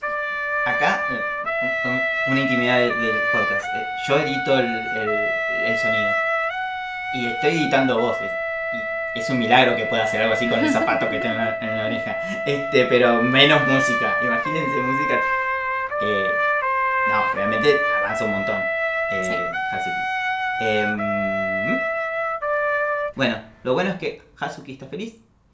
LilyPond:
\new Staff \with { instrumentName = "trumpet" } { \time 4/4 \tempo 4 = 83 d''2 e''2 | d''4 fis''2 e''4~ | e''4 fis''2 e''4~ | e''1~ |
e''2 d''2 | c''2 d''4 c''4 | d''4 e''2 fis''4~ | fis''4 e''2 d''4 | }